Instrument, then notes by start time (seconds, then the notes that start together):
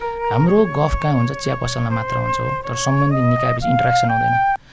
flute
0.00 A#4
0.47 C#5
1.90 C5
2.63 C#5
3.10 D#5
3.61 F5
4.08 G5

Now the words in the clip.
हाम्रो गफ कहाँ हुन्छ? चिया पसलमा मात्र हुन्छ हो तर सम्बन्धित निकायपछि इन्ट्रेक्सन हुँदैन।